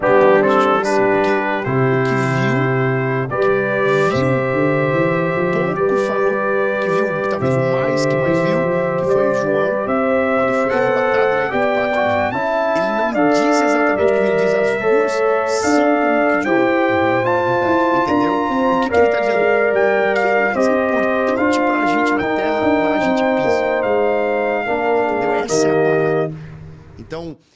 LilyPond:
<<
  \new Staff \with { instrumentName = "trumpet" } { \time 4/4 \tempo 4 = 73 g'8 a'8 b'4 c''2 | d''4 e''2 d''4~ | d''4 e''2 d''4 | e''4 fis''4 g''4 a''4 |
f''4 e''2 f''4 | g''4 a''4 ais''4 f''4 | g''8 f''8 dis''4 f''4 g''4~ | g''4 f''2 dis''4 | }
  \new Staff \with { instrumentName = "horn" } { \time 4/4 d'4 g'2. | b'4 c''2 b'4~ | b'4 c''2~ c''8 b'8 | c''2 d''4 e''4 |
d''2 cis''4 d''4 | c''2 ais'8 c''8 d''4~ | d''4 c''4. ais'4. | c''2 ais'8 gis'8 g'4 | }
  \new Staff \with { instrumentName = "trombone" } { \time 4/4 b8 c'8 d'4 e'2 | g'1~ | g'1~ | g'4 a'4 g'8 fis'8 e'4 |
a'4 ais'4 a'2 | g'4 f'2 ais'4~ | ais'4 g'4 f'4 dis'4~ | dis'2 d'4 ais4 | }
  \new Staff \with { instrumentName = "tuba" } { \time 4/4 g2 c2 | g4 c8 d8 e8 f8 g4~ | g4 c8 d8 e8 f8 g4 | c'4 b8 a8 b4 cis'4 |
d'4 g4 a4 d'4 | e'4 f'8 e'8 d'8 c'8 ais8 gis8 | g4 c'4 d'4 dis'8 d'8 | c'8 ais8 gis4 ais4 dis4 | }
>>